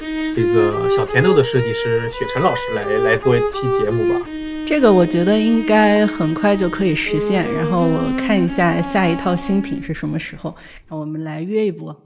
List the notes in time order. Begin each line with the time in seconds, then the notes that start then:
0.00 D#4
0.36 F4
0.72 G4
1.08 G#4
1.41 A#4
2.12 B4
2.81 G4
3.21 G#4
3.52 G4
3.88 F4
4.25 D#4
7.06 G#3
7.43 A#3
7.77 C4
8.47 C#4